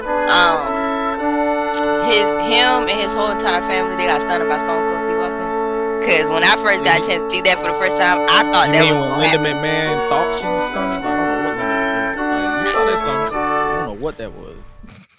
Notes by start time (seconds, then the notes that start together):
0.00 B3 D4 G#4 B4
0.59 C#4 E4 A4 E5
1.17 D4 F#5
1.77 D3
2.91 A3 C#4 E5
7.52 D3 D4 F#5
9.83 A#3 F#4 C#5
10.11 E4
10.41 B3 D4 B4
10.72 C#4 E4
11.01 D4 F#4 A4
11.56 C#4 E4 G5
12.15 D4 F#4 F#5
12.43 D5
12.60 G4
12.73 A3 A4 E5
12.98 E4 C#5
13.30 D3 F#4 A4 D5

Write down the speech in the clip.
um his him and his whole entire family they got stunned by Stone Cold Steve Austin. Cause when I first got a chance to see that for the first time, I thought you that mean was when Linda happen. McMahon thought she was stunning? Like, I don't know what Linda was doing. Like, you saw that stunning. I don't know what that was.